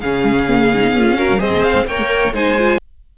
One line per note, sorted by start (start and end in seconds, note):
0.00 0.93 C#3
0.00 0.72 C#4
0.00 1.17 G#4
0.00 1.39 F5
0.73 0.96 D#4
0.93 1.39 C#4
0.93 1.16 F4
1.16 1.38 F#4
1.16 1.39 A#4
1.38 1.86 C4
1.38 1.85 G#4
1.38 1.86 C5
1.38 1.63 D#5
1.63 1.86 F5
1.86 2.33 A#3
1.86 2.34 A#4
1.86 2.33 C#5
1.86 2.33 G5
2.33 2.78 G#3
2.33 2.57 D#4
2.33 2.78 C5
2.33 2.78 G#5
2.58 2.78 F4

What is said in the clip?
entre la douleur et la perplexité.